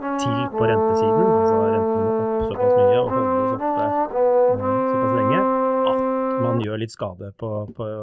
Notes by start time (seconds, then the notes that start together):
0.00 C#4
0.50 A3
2.55 B3
3.09 C4
3.58 D4
4.11 B3
4.58 C4